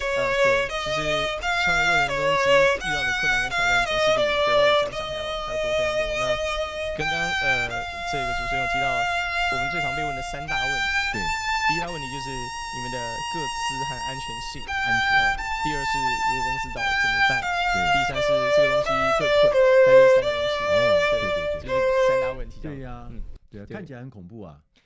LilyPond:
\new Staff \with { instrumentName = "violin" } { \time 4/4 \tempo 4 = 86 cis''4 dis''4 f''4 cis''4 | fis''4 f''8 dis''8 d''4 dis''4~ | dis''2 g''4 f''4~ | f''2. g''4 |
a''4 ais''2.~ | ais''4 g''4 a''2 | g''4 f''4 d''4 e''8 d''8 | c''4 d''2 c''4 | }